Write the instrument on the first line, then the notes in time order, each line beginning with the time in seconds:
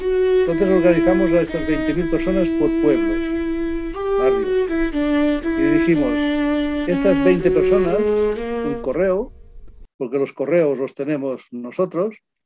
viola
0.00 F#4
0.49 E4
1.48 D#4
1.98 E4
3.94 G4
4.43 F#4
4.68 E4
4.92 D4
5.43 E4
5.93 D4
6.89 C#4
7.39 F#3
7.88 G#3
8.36 A#3